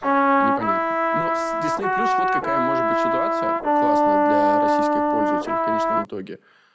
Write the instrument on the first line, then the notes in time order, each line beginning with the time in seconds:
trombone
0.03 C#4
0.60 E4
1.82 F#4
2.43 E4
3.63 D4
5.46 E4